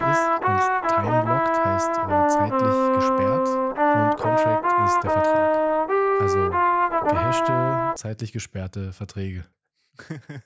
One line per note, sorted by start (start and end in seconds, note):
0.00 0.41 E4
0.42 0.83 F#4
0.83 1.04 E4
1.07 1.25 D#4
1.25 2.08 E4
2.08 2.49 D4
2.49 3.75 C4
3.76 4.17 D4
4.24 4.63 D#4
4.63 5.05 F4
5.06 5.88 D#4
5.88 6.51 G4
6.51 6.91 F4
6.91 7.01 E4
7.05 7.14 D4
7.14 7.96 E4